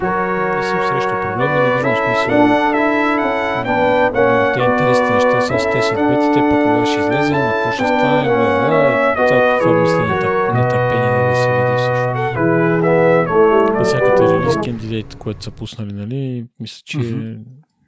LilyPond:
<<
  \new Staff \with { instrumentName = "trumpet" } { \time 4/4 \tempo 4 = 131 cis''2. d''4 | e''4 fis''4 e''4 fis''4 | g''4 fis''4 d''2 | e''4 fis''2~ fis''8 g''8 |
a''4 g''4 fis''4 e''4 | dis''4 cis''2 dis''4~ | dis''2~ dis''8 fis''8 b'4 | e''4 cis''4 d''4 cis''4 | }
  \new Staff \with { instrumentName = "horn" } { \time 4/4 ais'2. b'4 | a'1 | b'4 cis''4 b'2 | a'1~ |
a'4 b'4 cis''2 | b'2 ais'4 b'4~ | b'2~ b'8 a'8 gis'4~ | gis'4 e'4 a'8 g'4 e'8 | }
  \new Staff \with { instrumentName = "trombone" } { \time 4/4 fis'1 | e'4 d'4 e'2 | d'4 cis'4 fis'2 | e'4 d'2. |
e'4 d'4 cis'2 | fis'4 gis'4 fis'2~ | fis'2. e'4 | b4 a4. b4 ais16 gis16 | }
  \new Staff \with { instrumentName = "tuba" } { \time 4/4 fis2. b4 | cis'4 d'2 cis'4 | b4 ais4 b2 | cis'4 d'2. |
cis'4 b4 ais2 | b4 e4 fis4 b,4~ | b,2. e4~ | e4 a8 g8 fis8 g16 fis16 e8 cis8 | }
>>